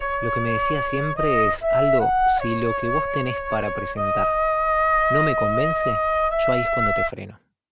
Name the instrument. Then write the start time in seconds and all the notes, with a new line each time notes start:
flute
0.00 C#5
1.16 D#5
1.61 E5
2.00 F#5
2.39 C#5
3.95 D#5
6.30 E5